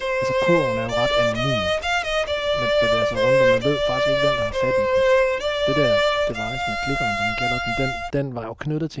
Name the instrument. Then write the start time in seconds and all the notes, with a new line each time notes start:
violin
0.00 C5
0.88 D5
1.35 D#5
1.82 F5
2.03 D#5
2.26 D5
3.14 C5
3.61 D5
4.52 C5
5.40 D5
6.34 F5